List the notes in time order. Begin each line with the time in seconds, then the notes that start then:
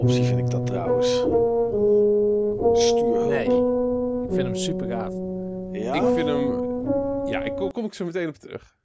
0.01 B2
0.85 B3
1.30 A#3
1.71 G#3
2.61 A#3
3.45 B3
4.29 F#3
5.99 B3
6.86 C#4